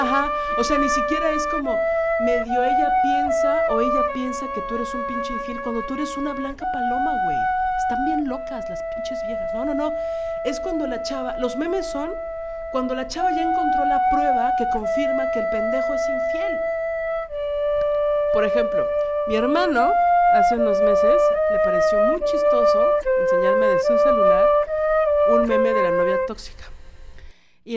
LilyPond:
\new Staff \with { instrumentName = "flute" } { \time 4/4 \tempo 4 = 73 d''2 e''4 fis''4 | e''8 d''8 cis''2. | fis''2 e''2~ | e''1 |
fis''2 e''2~ | e''4 d''2. | f''4 d''4 dis''4 d''4 | c''4 d''4 dis''8 d''8 c''4 | }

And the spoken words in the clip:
ajá. O sea, ni siquiera es como medio ella piensa o ella piensa que tú eres un pinche infiel cuando tú eres una blanca paloma, güey. Están bien locas las pinches viejas. No, no, no. Es cuando la chava, los memes son cuando la chava ya encontró la prueba que confirma que el pendejo es infiel. Por ejemplo, mi hermano hace unos meses le pareció muy chistoso enseñarme de su celular un meme de la novia tóxica. Y